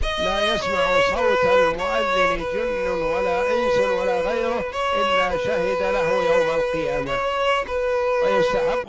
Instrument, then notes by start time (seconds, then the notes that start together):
violin
0.02 D#5
0.61 C#5
1.15 B4
1.78 C#5
2.38 B4
4.72 C#5
5.29 B4
7.06 C#5
7.67 B4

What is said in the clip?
لا يسمع صوت المؤذن جن ولا إنس ولا غيره إلا شهد له يوم القيامة. فيستحب